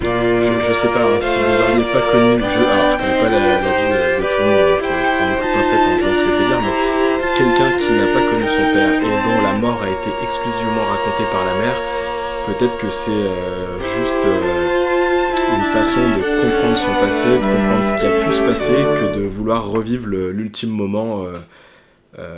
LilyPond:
<<
  \new Staff \with { instrumentName = "violin" } { \time 4/4 \tempo 4 = 100 d''2 f''4 d''4 | g''2. d''4 | g''4 a''4 ais''2 | a''4 ais''4 g''4 a''4 |
ais''1~ | ais''1 | a''2. fis''4~ | fis''4 e''2 d''4 | }
  \new Staff \with { instrumentName = "violin" } { \time 4/4 f'4 ais'4 c''4 ais'4 | d''4 c''8 b'8 c''4 b'4 | c''2 d''4 c''4~ | c''4 ais'2 c''4 |
cis''1~ | cis''2. c''4~ | c''2 e''4 a'4 | b'2 a'8 g'8 fis'4 | }
  \new Staff \with { instrumentName = "viola" } { \time 4/4 ais4 f'2. | d'4 dis'8 f'8 g'2~ | g'4 f'2 g'4 | f'2 dis'2 |
f'1~ | f'2. g'4 | f'2 e'4 d'4~ | d'2 cis'4 a4 | }
  \new Staff \with { instrumentName = "cello" } { \time 4/4 ais,4 ais4 a4 ais4 | b4 c'8 d'8 dis'8 f'8 g'4 | e'4 dis'4 d'4 e'4 | f'4 d'4 dis'4 c'4 |
ais1~ | ais2. e'4 | f'4. e'8 d'8 cis'8 d'8 cis'8 | b8 a8 g4 a4 d4 | }
>>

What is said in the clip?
je, je sais pas hein, si vous auriez pas connu. Je, alors, je connais pas la, vie euh, de tout le monde, donc euh, je prends beaucoup de pincettes en disant ce que je vais dire, mais quelqu'un qui n'a pas connu son père et dont la mort a été exclusivement racontée par la mère, peut-être que c'est euh, juste une façon de comprendre son passé, de comprendre ce qui a pu se passer, que de vouloir revivre l'ultime moment